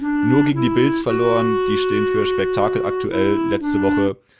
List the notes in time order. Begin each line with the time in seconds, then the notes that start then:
0.00 D4
0.53 E4
1.05 F#4
3.09 E4
3.60 D4